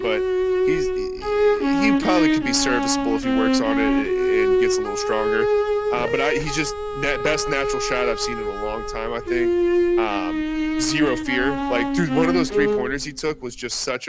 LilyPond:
\new Staff \with { instrumentName = "viola" } { \time 4/4 \tempo 4 = 149 fis'2. gis'4 | cis'4 dis'4 cis'2 | c'4 cis'4 fis'2 | gis'2. ais'4 |
gis'1~ | gis'2. f'4~ | f'4 dis'2. | cis'2 c'4 gis4 | }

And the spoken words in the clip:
but he's he probably could be serviceable if he works on it and gets a little stronger. Uh, Yeah. But I, he's just net, best natural shot I've seen in a long time, I think. Um, zero fear. Like, dude, one of those three pointers he took was just such